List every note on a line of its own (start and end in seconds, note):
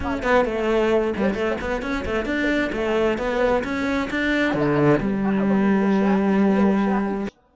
0.00 0.22 C#4
0.22 0.45 B3
0.45 1.13 A3
1.16 1.34 G3
1.34 1.57 A3
1.60 1.81 B3
1.81 2.04 C#4
2.05 2.25 A3
2.25 2.70 D4
2.72 3.18 A3
3.18 3.63 B3
3.64 4.09 C#4
4.10 4.54 D4
4.54 4.99 D3
5.00 7.27 G3